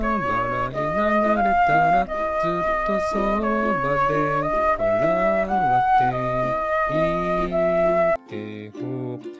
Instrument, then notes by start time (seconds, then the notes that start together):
flute
0.02 C#5
0.73 D#5
1.36 F5
2.07 D#5
3.42 C#5
4.42 D#5
4.77 E5
5.47 F#5
6.11 D#5
7.51 E5